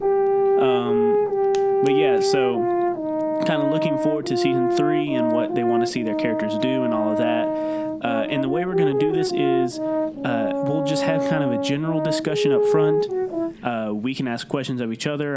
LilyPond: \new Staff \with { instrumentName = "horn" } { \time 4/4 \tempo 4 = 142 g'2 gis'4 g'4~ | g'2 f'4 dis'4~ | dis'2 f'2 | dis'4 f'4 dis'2~ |
dis'2. cis'8 dis'8 | f'8 g'8 gis'8 fis'8 f'4 dis'4 | cis'1 | dis'4 gis'2 fis'8 e'8 | }